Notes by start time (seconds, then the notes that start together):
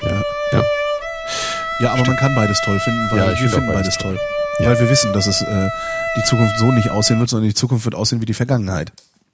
0.00 D5
1.01 E5
4.15 D5
5.17 E5